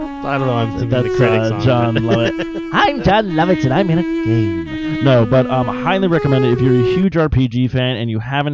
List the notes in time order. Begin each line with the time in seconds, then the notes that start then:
0.00 C#4
0.94 F#4
1.40 E4
3.27 D#4
3.75 E4
4.66 D#4
5.16 B3
6.12 G#4
6.55 F#4